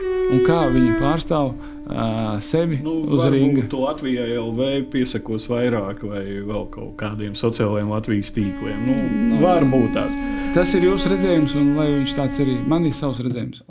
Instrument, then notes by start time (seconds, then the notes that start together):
viola
0.00 F#4
0.58 E4
1.18 D4
8.39 C#4